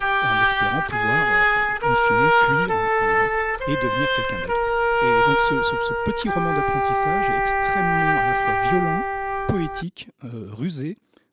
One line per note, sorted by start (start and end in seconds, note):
0.00 0.90 G4
0.90 1.80 G#4
1.82 2.68 A#4
2.68 3.57 A4
3.60 4.48 C5
4.48 6.25 A#4
6.25 9.83 G4